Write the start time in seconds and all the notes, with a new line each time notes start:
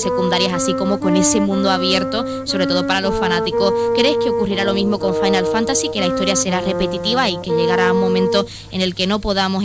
0.00 B3
0.50 C4
0.99 D4
1.49 C4
2.46 C#4
3.02 A3
3.50 A#3
4.47 A#2
4.98 D#3
5.95 C4
6.46 F3
7.47 A#3